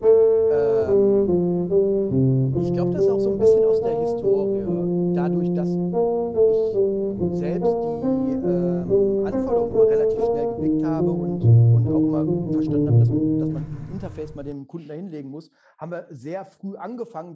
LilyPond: \new Staff \with { instrumentName = "tuba" } { \time 4/4 \tempo 4 = 142 a2 g4 f4 | g4 c4 f4 g4 | a4 ais4 g4 f4~ | f2 ais4 a4 |
g4 f4 ais4 c'4 | f4 g4 c'8 ais8 a4 | ais4 dis4 f4 ais,4 | dis4 f8 dis8 d8 ais,8 dis4 | }